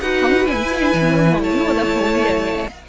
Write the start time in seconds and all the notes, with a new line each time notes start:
0.00 D#4 F#4 B4 F#5
0.47 E4 G#5
0.93 E3
1.38 A3 C#5 A5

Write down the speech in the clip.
航远竟然成了网络的红人哎，